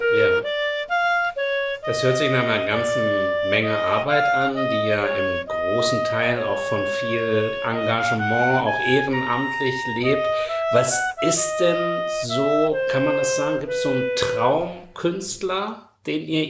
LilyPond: \new Staff \with { instrumentName = "clarinet" } { \time 4/4 \tempo 4 = 132 ais'4 d''4 f''4 cis''4 | dis''2 d''2 | dis''4 f''4 dis''4 cis''4 | dis''2 cis''2~ |
cis''4 dis''8 f''8 fis''4 gis''4 | ais''2 dis''4 e''4 | fis''8 e''8 dis''2 e''4 | c''2 b'2 | }